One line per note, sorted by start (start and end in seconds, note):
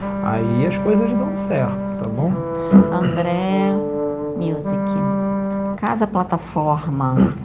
0.00 2.29 G3
2.29 3.45 E3
3.47 4.62 D3
4.62 5.77 G3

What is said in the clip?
Aí as coisas dão certo, tá bom? André Music. Casa plataforma